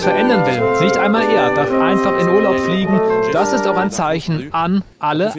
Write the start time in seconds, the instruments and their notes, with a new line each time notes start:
0.00 tuba G3, trombone D4, horn B4, trumpet G5
0.32 trumpet F5
0.56 tuba A3, trombone C4, horn C5
1.12 tuba B3, trombone D4, horn G4, trumpet D5
1.68 trombone C4, tuba C4, trumpet D#5
2.81 tuba F#3, trombone A3, horn A4
3.08 trumpet C5
3.34 tuba G3, trombone D4, horn G4, trumpet A#4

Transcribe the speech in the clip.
verändern will. Nicht einmal er darf einfach in Urlaub fliegen. Das ist auch ein Zeichen an alle